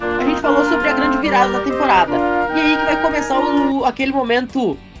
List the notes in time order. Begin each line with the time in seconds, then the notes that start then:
0.00 A#2 A#3 D4 F4
0.18 C4
0.25 D#4
0.40 A#3 D4 F4 A#4
0.81 A3 C4 C5
1.21 G3 G4 A#4 D5
1.66 C4 C5 D#5
2.06 D4 F4 A#4 F5
2.47 D#4 G5
3.10 G#5
3.30 D4 F4 A#5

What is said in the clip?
a gente falou sobre a grande virada da temporada. E aí que vai começar o, aquele momento